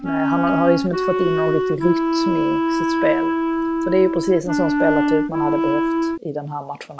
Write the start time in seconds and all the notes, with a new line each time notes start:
0.00 C#4
0.89 F#4
1.77 E4
4.44 D4
5.30 E4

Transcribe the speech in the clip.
Han har, liksom inte fått in någon riktig rytm i sitt spel. Så det är ju precis en sån spelartyp man hade behövt i den här matchen